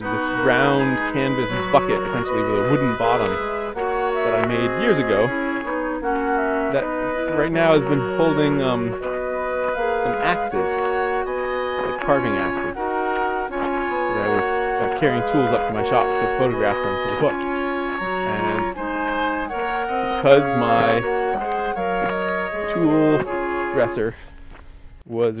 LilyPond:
<<
  \new Staff \with { instrumentName = "flute" } { \time 4/4 \tempo 4 = 80 b'2 cis''4 dis''4 | e''4 fis''8 e''8 dis''4 cis''4 | fis''8 e''8 dis''4 cis''2 | dis''4 f''4 fis''4 gis''4~ |
gis''4 fis''4 gis''4 fis''4 | f''4 fis''4 gis''2 | ais''4 gis''4 fis''4 f''4 | fis''4 f''8 dis''4. cis''4 | }
  \new Staff \with { instrumentName = "oboe" } { \time 4/4 fis'4 gis'8 b'4 ais'8 b'4~ | b'4 cis''4 gis'2 | fis'4 b'4 ais'2 | b'2 cis''4 dis''4 |
cis''4 ais'4 cis''2 | b'4 cis''4 dis''4 cis''4~ | cis''4 c''4 cis''8 dis''8 cis''4~ | cis''8 c''8 cis''4. c''8 gis'4 | }
  \new Staff \with { instrumentName = "clarinet" } { \time 4/4 dis'2 fis'2 | gis'4 fis'2 e'8 dis'8 | cis'4 dis'8 e'8 fis'2~ | fis'4 gis'4 fis'2 |
f'4 fis'4 f'4 fis'4 | gis'4 fis'2 f'4 | fis'8 f'8 dis'4 ais'4 gis'4 | fis'8 gis'8 ais'4 gis'8. fis'16 f'4 | }
  \new Staff \with { instrumentName = "bassoon" } { \time 4/4 b8 ais8 gis4 fis4 b4 | ais8 gis8 ais4 c'4 cis'8 b8 | ais4 b4 fis2 | b4 ais8 gis8 ais4 b4 |
cis'4 dis'4 cis'8 b8 ais4 | gis4 ais4 b4 cis'4 | fis4 gis4 ais8 c'8 cis'8 c'8 | ais8 gis8 fis4 gis4 cis4 | }
>>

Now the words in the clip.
is this round canvas bucket, essentially with a wooden bottom, that I made years ago. That right now has been holding um, some axes, like carving axes, because I was uh, carrying tools up to my shop to photograph them for the book, and because my tool dresser was